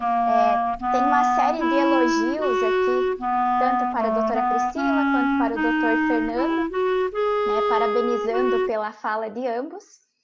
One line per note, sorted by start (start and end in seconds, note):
0.00 0.78 A#3
0.80 1.57 B3
1.57 2.36 E4
2.38 3.17 F#4
3.18 3.96 B3
3.96 4.32 A3
4.32 4.72 B3
4.74 5.52 C#4
5.52 6.31 D#4
6.33 6.70 E4
6.70 7.09 F#4
7.12 8.30 G#4
8.30 8.69 F#4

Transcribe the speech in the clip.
É, tem uma série de elogios aqui, tanto para a doutora Priscila quanto para o doutor Fernando, né, parabenizando pela fala de ambos.